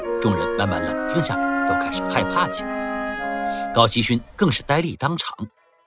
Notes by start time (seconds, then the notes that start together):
0.00 A#3 F4 A#4 C#5
0.63 C4 D#4 G#4 D#5
0.96 F#4
1.27 C#4 F4 F5
1.90 F#3 A#4 D#5
2.55 G#3 C4 G#4
3.15 C#3 G#3 F5